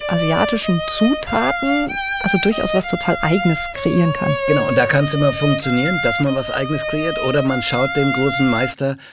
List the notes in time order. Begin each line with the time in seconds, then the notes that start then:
0.00 D5
0.61 D#5
1.26 F5
1.88 G5
2.51 D#5
2.82 F5
3.74 C#5
4.99 D#5
5.62 F5
6.26 D#5
7.48 F5